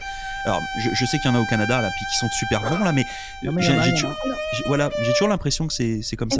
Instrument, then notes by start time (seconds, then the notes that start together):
violin
0.00 G5
3.57 F5
4.00 D#5
4.90 D5